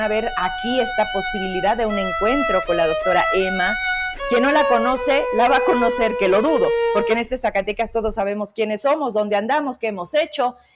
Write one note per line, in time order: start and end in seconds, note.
0.00 1.89 F#5
1.89 2.65 E5
2.66 3.02 D#5
3.02 3.39 E5
3.39 4.15 F#5
4.18 4.94 C#5
4.95 6.44 B4
6.44 7.20 A#4